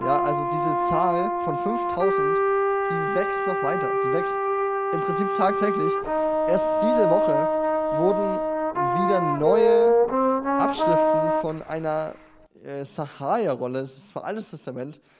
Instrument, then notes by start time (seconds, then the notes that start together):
trombone
0.00 F4
1.99 G4
6.05 D#4
8.75 F4
9.40 A#3
10.09 C4
10.42 C#4
10.78 D#4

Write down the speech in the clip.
Ja? Also diese Zahl von 5000, die wächst noch weiter. Die wächst im Prinzip tagtäglich. Erst diese Woche wurden wieder neue Abschriften von einer äh, Sachaja-Rolle, es ist zwar Altes Testament,